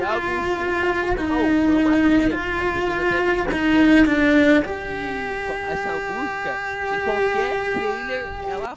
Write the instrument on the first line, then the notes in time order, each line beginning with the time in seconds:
cello
0.00 F4
1.17 D#4
2.30 F4
3.51 D#4
4.05 D4
4.64 G4